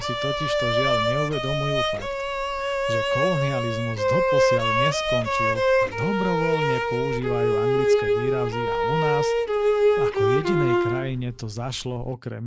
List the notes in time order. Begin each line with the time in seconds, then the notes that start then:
0.00 D5
1.32 D#5
2.00 C#5
3.97 C5
4.59 C#5
4.91 D#5
5.24 C#5
5.55 C5
5.91 A#4
7.22 G#4
8.51 A#4
9.47 G#4
10.14 G4
10.43 F4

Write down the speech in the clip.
si totiž to žiaľ neuvedomujú fakt, že kolonializmus doposiaľ neskončil a dobrovoľne používajú anglické výrazy a u nás ako jedinej krajine to zašlo okrem